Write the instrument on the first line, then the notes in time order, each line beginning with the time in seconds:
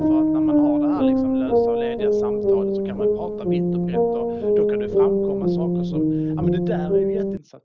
tuba
0.00 D#4
0.47 D4
0.98 C4
1.48 A#3
1.97 G#3
2.43 G3
2.97 G#3
3.44 F3
3.93 A#3
4.41 G#3
4.92 G3
5.41 F3
5.91 D#3
6.41 F3
6.88 G3